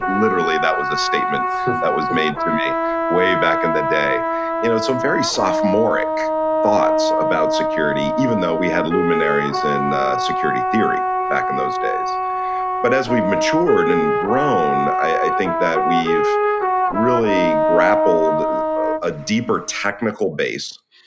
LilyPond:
\new Staff \with { instrumentName = "trombone" } { \time 4/4 \tempo 4 = 101 fis'1 | e'1~ | e'4 dis'2.~ | dis'2. gis'4 |
fis'1~ | fis'2 dis'4 gis'4 | fis'2 e'8 fis'8 gis'4 | fis'8 e'8 dis'2. | }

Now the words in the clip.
Literally, that was a statement that was made to me way back in the day. You know, so very sophomoric thoughts about security, even though we had luminaries in uh, security theory back in those days. But as we've matured and grown, I, I think that we've really grappled a, a deeper technical base